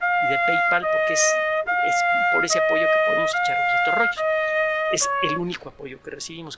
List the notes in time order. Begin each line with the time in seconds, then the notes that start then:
0.00 F5
0.81 D#5
1.66 F5
2.49 D#5
3.32 F5
4.16 D#5
5.00 C#5